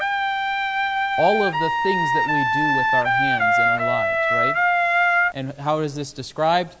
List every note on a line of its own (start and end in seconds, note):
0.00 1.52 G5
1.52 2.28 A#5
2.28 3.03 A5
3.04 3.40 G5
3.40 3.78 F5
3.78 4.54 E5
4.54 5.30 F5